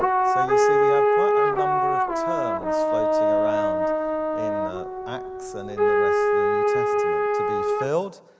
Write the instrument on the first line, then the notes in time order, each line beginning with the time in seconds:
trombone
0.00 F#4
0.48 G#4
1.56 F#4
2.08 E4
2.62 D#4
4.71 F#4
5.77 G#4